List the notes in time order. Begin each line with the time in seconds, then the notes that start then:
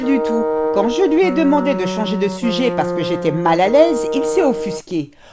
0.01 D#3
1.21 F#3
2.41 F3
3.62 D#3